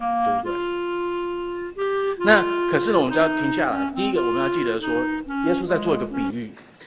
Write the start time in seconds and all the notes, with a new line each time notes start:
0.00 A#3
0.43 F4
1.75 G4
2.17 F4
3.07 D#4
3.69 C#4
3.92 C4
4.13 F4
4.78 D#4
5.25 C#4
5.64 G#3
6.09 C#4